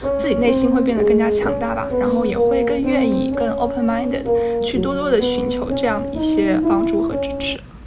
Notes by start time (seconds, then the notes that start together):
0.02 C#4
0.46 C4
0.95 G#3
1.44 C#4
1.90 B3
2.35 A#3
2.84 C4
3.30 C#4
4.25 A#3
4.75 F#3
5.19 B3
5.68 C#4
6.15 D#4
6.63 E4
7.11 C#4